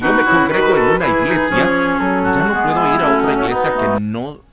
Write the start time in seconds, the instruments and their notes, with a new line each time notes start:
0.00 bassoon B2, clarinet D#4, oboe F#4, flute B4
0.25 bassoon C#3, clarinet E4
0.49 bassoon D#3, clarinet F#4, oboe B4
0.75 oboe A4
0.99 bassoon E3, clarinet E4, oboe G#4
1.26 clarinet D#4
1.49 bassoon F3, clarinet C#4, flute C#5
1.99 bassoon F#3, flute A4
2.22 oboe F#4
2.49 bassoon G#3, clarinet B3, flute G#4
2.75 oboe E4
2.97 bassoon A3, clarinet C#4, flute F#4
3.23 oboe D#4
3.35 oboe C#4
3.49 bassoon B3, clarinet B3, oboe D#4
3.75 clarinet A3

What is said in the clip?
yo me congrego en una iglesia, ¿ya no puedo ir a otra iglesia que no